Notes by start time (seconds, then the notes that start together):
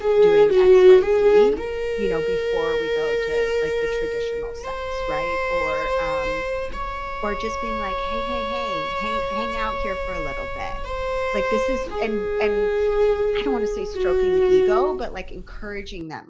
0.00 G#4
0.50 F#4
1.02 G#4
1.57 A#4
4.63 C5
6.72 C#5
10.84 C5
11.90 G#4
13.95 F#4